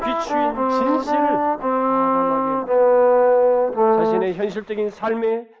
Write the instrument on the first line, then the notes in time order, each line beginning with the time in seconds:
trombone
0.00 E4
0.28 D4
0.55 C4
1.05 D4
1.61 C4
2.66 B3
3.73 A3